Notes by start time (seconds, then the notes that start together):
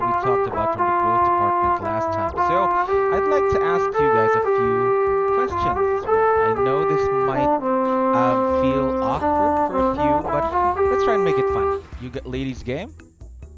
0.00 F4
0.22 G4
0.53 E4
0.78 F4
1.81 E4
2.36 F4
2.87 G4
3.93 A4
4.44 G4
5.50 F4
5.75 G4
6.06 A4
6.55 G4
7.33 D4
7.59 C4
9.20 D4
9.71 C4
9.96 D4
10.28 E4
10.52 F4
10.75 G4